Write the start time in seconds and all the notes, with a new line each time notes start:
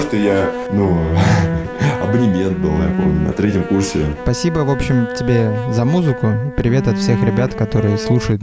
0.00 B3
0.84 E3
1.65 B3
2.50 F#3
3.32 A#3
4.16 B3
6.64 G3
7.48 A3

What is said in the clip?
что я, ну, абонемент был, я помню, на третьем курсе. Спасибо, в общем, тебе за музыку. Привет от всех ребят, которые слушают